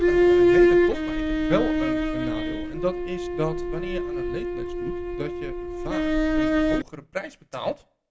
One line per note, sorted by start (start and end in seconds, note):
0.00 0.91 F4
0.93 2.73 D#4
2.73 5.90 F4
5.90 6.81 D#4